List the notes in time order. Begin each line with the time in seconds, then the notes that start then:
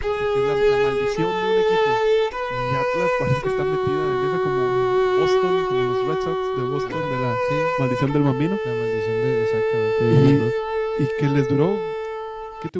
0.02 G#4
1.15 A4
2.31 B4
3.43 F#4
6.91 B4
8.08 A4